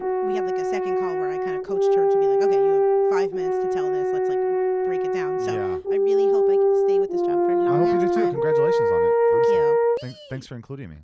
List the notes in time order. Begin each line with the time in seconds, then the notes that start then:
0.00 F#4
1.67 G4
3.31 F#4
5.84 G4
7.09 F4
8.33 A#4